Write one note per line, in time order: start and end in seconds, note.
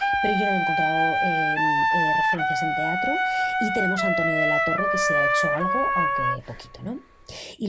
0.00 1.56 G5
1.56 2.36 A5
2.38 3.97 F#5
3.97 4.77 E5
4.77 5.57 D5
5.59 6.39 C#5